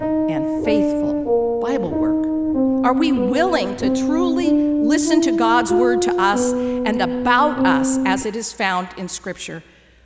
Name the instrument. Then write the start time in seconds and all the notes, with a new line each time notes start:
tuba
0.00 D#4
0.64 D4
1.25 A#3
1.91 D#4
2.53 C4
3.16 B3
3.82 C4
4.42 D4
5.04 E4
5.68 F4
6.32 B3
7.56 C4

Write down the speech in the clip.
and faithful Bible work? Are we willing to truly listen to God's word to us and about us as it is found in Scripture?